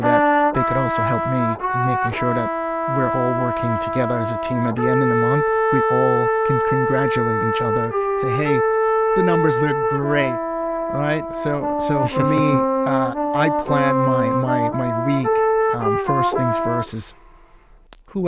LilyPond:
\new Staff \with { instrumentName = "trombone" } { \time 4/4 \tempo 4 = 114 d'4 e'2 fis'4 | e'1~ | e'4 a'2.~ | a'2. g'4 |
a'2. e'4~ | e'2 d'4 c'4~ | c'4 d'4 c'4. d'8 | e'4 a'4 g'8 f'8 e'4 | }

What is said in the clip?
that they could also help me in making sure that we're all working together as a team. At the end of the month, we all can congratulate each other, say, hey, the numbers look great. All right. So so for me, uh, I plan my my my week. Um, first things first is who